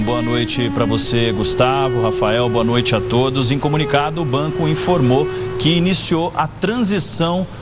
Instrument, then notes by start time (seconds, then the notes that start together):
viola
0.00 D#4
0.52 C#4
1.04 F#4
3.60 G#4
4.14 F#4